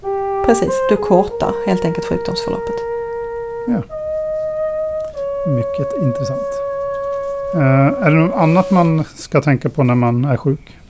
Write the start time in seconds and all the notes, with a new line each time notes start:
0.02 G4
0.66 C5
0.95 G#4
1.29 A#4
3.89 D#5
5.13 C#5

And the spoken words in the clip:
Precis, du kortar helt enkelt sjukdomsförloppet. Ja. Mycket intressant. Uh, är det något annat man ska tänka på när man är sjuk?